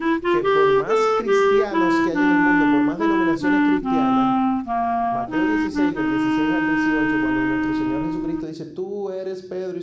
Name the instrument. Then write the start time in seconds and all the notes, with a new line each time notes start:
clarinet
0.00 E4
0.22 F4
0.42 G4
0.86 A4
1.24 G4
1.70 E4
2.11 D4
2.96 E4
3.39 D4
3.81 C4
4.65 A#3
5.27 D#4
5.71 D4
5.92 D#4